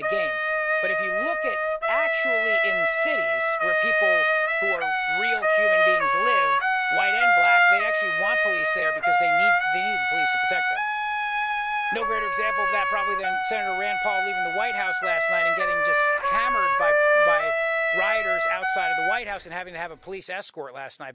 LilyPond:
\new Staff \with { instrumentName = "trumpet" } { \time 4/4 \tempo 4 = 100 dis''2. e''4~ | e''2 dis''4. e''8 | fis''4 dis''4 cis''4 fis''4 | f''4 dis''2 f''4 |
fis''2 gis''2 | cis''2 fis''2~ | fis''4 e''4 d''4 cis''4 | d''4 e''2 fis''4 | }